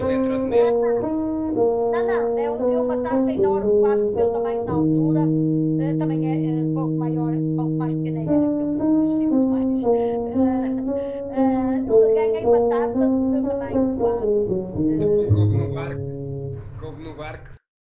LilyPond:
\new Staff \with { instrumentName = "tuba" } { \time 4/4 \tempo 4 = 116 c'4 ais4 dis'4 ais4~ | ais4 b4 c'8 g8 gis4 | ais4 dis2.~ | dis1 |
d'4 dis'4 c'4 ais4 | c'4 cis'4 c'4 a4 | ais4 c'4 cis'8 c'8 ais8 gis8 | fis8 dis8 gis8 gis,8 cis2 | }